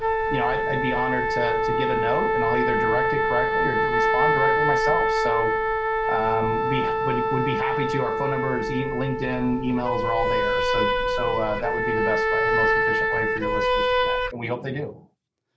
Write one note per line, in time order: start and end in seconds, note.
0.00 9.84 A4
9.84 11.63 B4
11.63 13.40 A4
13.40 14.30 B4